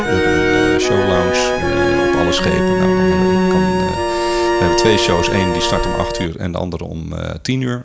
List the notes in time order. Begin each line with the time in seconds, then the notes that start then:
0.00 D#4 A#4 F#5
0.06 F#4
0.81 B3 D#5 G#5
1.60 C#4 F4 C#5
2.36 F#3 F#4 A#5
3.92 A#3 F4 D5